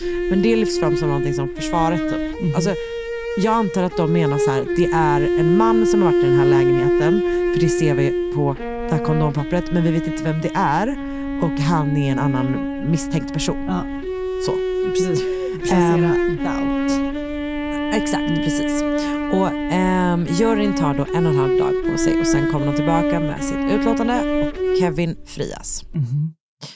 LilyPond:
\new Staff \with { instrumentName = "viola" } { \time 4/4 \tempo 4 = 77 f'2 dis'4 ais'4~ | ais'4 gis'4 f'2~ | f'2. ais4 | dis'2 cis'2~ |
cis'2 fis'2 | f'4 cis'4 d'2~ | d'2 cis'4 fis'4 | e'4 d'4 cis'4 d'8 fis'8 | }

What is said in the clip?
Men det lyfts fram som någonting som försvaret typ. Mhm. Alltså, jag antar att de menar så här, det är en man som har varit i den här lägenheten, för det ser vi på det här kondompappret, men vi vet inte vem det är och han är en annan misstänkt person. Ja. Så. Precis, placera Ehm, doubt. Exakt, precis. Och ehm, juryn tar då en och en halv dag på sig och sen kommer de tillbaka med sitt utlåtande och Kevin frias.